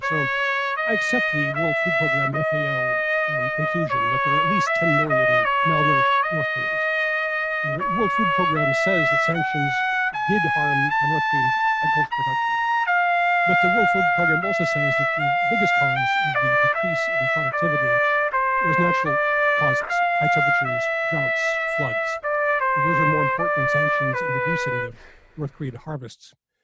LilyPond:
\new Staff \with { instrumentName = "trumpet" } { \time 4/4 \tempo 4 = 77 cis''4 dis''4 e''4 dis''4~ | dis''4 cis''4 e''8 dis''8 cis''4 | dis''2 cis''4 e''4 | fis''4 gis''4 a''4. ais''8~ |
ais''8 f''2 e''4 f''8~ | f''8 g''8 d''8 e''4 d''4 c''8~ | c''8 d''4 f''4 e''4.~ | e''8 d''8 c''4 d''4 b'4 | }